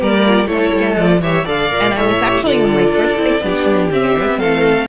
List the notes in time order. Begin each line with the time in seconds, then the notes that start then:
0.00 G3 G4 A#4 D5
0.26 F4
0.46 A3 E4 A4 C#5
0.73 G3
0.96 F3 F4 D5
1.20 E3 G4 C#5 E5
1.44 D3 A4 D5 F5
1.69 A#2 A#4
1.95 A2 A4 C#5 E5
2.21 G4
2.44 D3 F4 A4 D5
2.92 D4
3.16 C4 E4
3.40 B3 D4 G4
3.90 C4 E5
4.17 B3
4.39 A3 A4 F5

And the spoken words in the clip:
a year and a half ago. And I was actually on my first vacation in years. I was